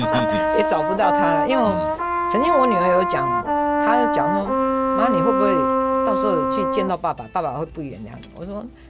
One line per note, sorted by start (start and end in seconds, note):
0.01 1.00 D#4
1.01 1.49 D4
1.49 1.98 D#4
1.98 3.45 F4
3.45 4.44 D4
4.47 6.91 C4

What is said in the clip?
也找不到他了。因为曾经我女儿有讲，她讲说：“妈，你会不会到时候去见到爸爸，爸爸会不原谅你？”我说